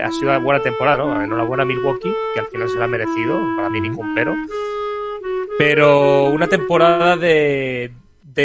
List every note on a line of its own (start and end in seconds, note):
0.00 0.50 E4
0.52 1.01 A4
1.01 1.26 D4
1.26 1.49 E4
1.49 1.99 F#4
1.99 2.49 A4
2.52 3.00 F#4
3.00 3.97 E4
3.97 4.47 D#4
4.47 5.20 G#4
5.20 5.45 F#4
5.47 5.70 G#4
5.70 5.95 A#4
5.98 6.22 F#4
6.22 6.45 D#4
6.45 6.57 G#4
6.57 6.69 F#4
6.70 7.20 F4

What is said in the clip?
Ha sido una buena temporada, ¿no? Enhorabuena a Milwaukee, que al final se la ha merecido, para mí ningún pero. Pero una temporada de, de